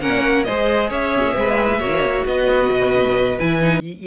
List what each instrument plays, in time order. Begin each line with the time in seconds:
0.00 cello A#3, viola C#4, violin A#4 F#5
0.43 cello G#3, viola G#4, violin C5 D#5
0.89 cello C#4, violin C#5 E5
1.36 cello G#3, violin B4
1.79 cello A#3, viola F#4, violin C#5
2.25 cello B3, violin B4 D#5
2.71 cello B2
3.39 cello E3, viola E4, violin G#5
3.61 viola D#4